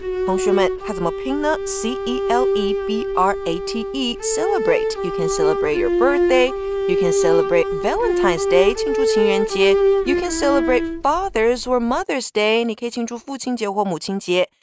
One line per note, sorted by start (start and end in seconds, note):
0.00 0.76 F#4
0.79 4.19 G4
4.19 4.95 A4
4.95 5.71 G4
5.73 6.46 F4
6.46 7.98 G4
8.00 8.35 F4
8.35 8.73 G4
8.75 9.49 A4
9.49 10.05 G4
10.05 10.24 F4
10.25 11.01 E4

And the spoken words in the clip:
同学们它怎么拼呢？C E L E B R A T E celebrate. You can celebrate your birthday. You can celebrate Valentine's Day 庆祝情人节。You can celebrate Father's or Mother's Day，你可以庆祝父亲节或母亲节。